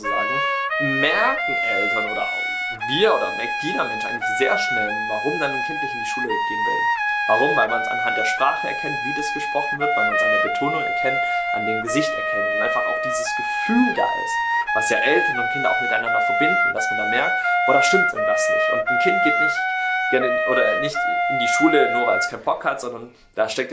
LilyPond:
\new Staff \with { instrumentName = "trumpet" } { \time 4/4 \tempo 4 = 86 cis''4 dis''4 f''4 fis''4 | gis''2 fis''4 gis''4~ | gis''4 ais''4 gis''4 fis''4 | gis''2 f''8 dis''8 f''4~ |
f''4 dis''2 gis''4 | ais''4 gis''4 fis''4 f''4 | fis''4 f''4 dis''4 f''4 | fis''4 dis''4 f''2 | }